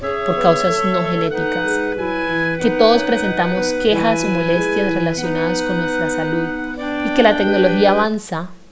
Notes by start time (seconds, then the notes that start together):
0.00 C#4 G#4 C#5 E5
0.36 B3
0.65 A3 A4
1.30 D#4 B4 F#5
1.63 G#3
1.96 F#3 E4 G#5
2.26 E3
2.58 B3 D#4 F#5
2.92 C#4
3.26 D#4
3.55 B3
3.89 E3 E4 G#5
4.20 F#3
4.54 G#3
4.85 E3
5.15 B3 D#4 F#5
6.76 D4 D5 G5
7.42 G3 B4